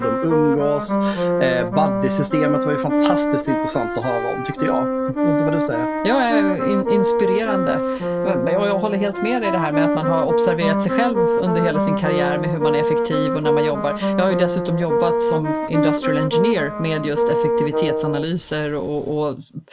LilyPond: \new Staff \with { instrumentName = "bassoon" } { \time 4/4 \tempo 4 = 105 c'8 ais8 gis8 g8 f4 g4 | c'4 d'4 dis'8 f'8 g'4 | c'4 d'4 dis'4 d'8 c'8 | ais4 c'4 f2 |
f'8 e'8 d'8 c'8 ais8 g8 c'8 ais8 | a8 g8 f4 ais4 c'8 ais8 | gis8 g8 f4 ais4 dis'8 d'8 | c'8 ais8 gis4 ais4 dis4 | }